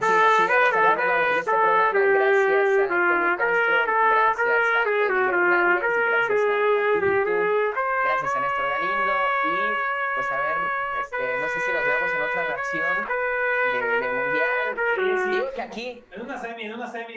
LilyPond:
\new Staff \with { instrumentName = "trumpet" } { \time 4/4 \tempo 4 = 124 a'4 b'8 a'8 b'4 a'4 | g'2 f'4 ais'4 | a'4 ais'4 gis'8 fis'8 f'4 | ais'4 gis'4. g'8 gis'4 |
c''4 cis''2.~ | cis''2. b'4~ | b'2 cis''4 b'4~ | b'8 ais'8 b'4. ais'8 fis'4 | }